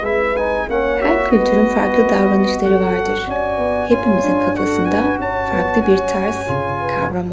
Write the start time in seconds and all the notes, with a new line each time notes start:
0.00 G#3 E4 B4 E5
0.36 D#4 G#5
0.68 A#3 C#4 C#5 F#5
1.00 F#4 E5
1.31 B3 B4 D#5
2.61 F#3 A4 F#5
3.26 C#4 D5 G#5
3.57 B3
3.90 C#4 F4 C#5
4.21 D4
4.56 F#4 A4 F#5
4.85 B4 G#5
5.19 C#4 C#5 A5
5.51 B3
5.80 C#4 G#5
6.47 C#3 F4
6.80 B4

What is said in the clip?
Her kültürün farklı davranışları vardır. Hepimizin kafasında farklı bir tarz kavram